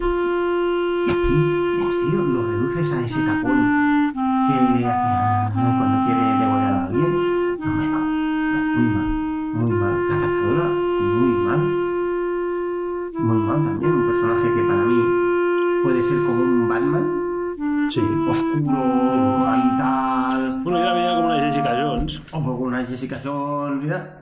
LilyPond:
\new Staff \with { instrumentName = "clarinet" } { \time 4/4 \tempo 4 = 87 f'1~ | f'8 dis'8 d'4 c'4 b4 | c'2 f'4 dis'4~ | dis'2 f'2~ |
f'2. e'4 | f'1~ | f'4. d'8 e'4 c'4~ | c'2 ais2 | }